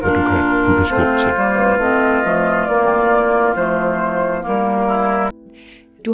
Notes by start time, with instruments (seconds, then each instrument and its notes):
0.00 bassoon A#2, clarinet D4, oboe F4, flute A#4
0.89 bassoon A3, clarinet C4, flute C5
1.35 bassoon G3, clarinet A#3
1.78 bassoon A3, clarinet C4, flute D#5
2.24 bassoon F3, clarinet A3
2.66 bassoon A#3, clarinet A#3, flute D5
3.55 bassoon F3, clarinet A3, flute C5
4.42 bassoon G3, clarinet A#3, flute A#4
4.87 oboe E4